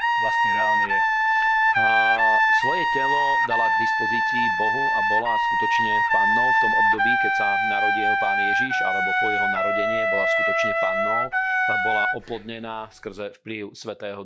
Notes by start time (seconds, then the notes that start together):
0.00 A#5
0.89 A5
1.74 G5
2.17 A5
2.60 A#5
3.49 A5
5.24 A#5
6.09 A5
6.97 G5
8.69 F#5
9.55 E5
11.31 F#5